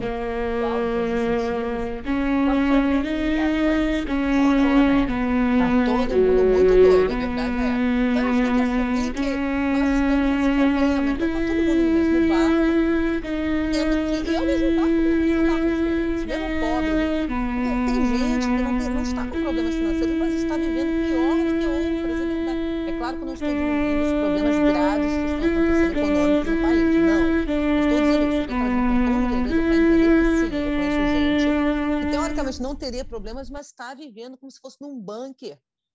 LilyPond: \new Staff \with { instrumentName = "viola" } { \time 4/4 \tempo 4 = 59 ais2 cis'4 dis'4 | cis'4 b4 fis4 b4~ | b4 cis'2 e'4~ | e'4 dis'4 e'2 |
dis'4 b2 e'4~ | e'2. d'4~ | d'4 e'8 d'8 e'4 d'4 | b4 e'4 d'2 | }